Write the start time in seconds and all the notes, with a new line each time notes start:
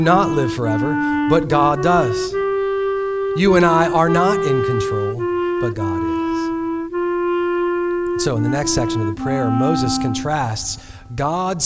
0.00 E4
0.60 D4
1.46 E4
1.72 F#4
2.30 G4
3.42 F4
4.05 G4
5.16 F4
5.75 E4
6.90 F4
8.30 D4
8.59 E4
9.15 C4